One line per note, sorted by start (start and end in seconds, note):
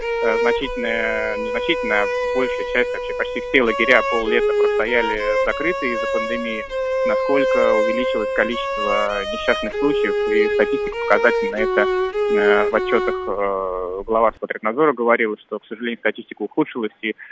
0.00 0.61 A#4
0.63 3.65 B4
3.65 4.24 C#5
4.24 4.85 G#4
4.86 5.17 A#4
5.18 5.48 C5
5.49 6.69 C#5
6.69 8.50 C5
8.50 9.09 C#5
9.09 9.69 D#5
9.72 10.92 G#4
10.92 11.53 A#4
11.57 12.12 F#4
12.12 12.73 G#4
12.74 13.34 F#4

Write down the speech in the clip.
э, значительная, незначительная, большая часть, вообще почти все лагеря поллета простояли закрыты из-за пандемии, насколько увеличилось количество несчастных случаев, и статистика показательно это в отчетах э, глава Спотребнадзора говорила, что, к сожалению, статистика ухудшилась, и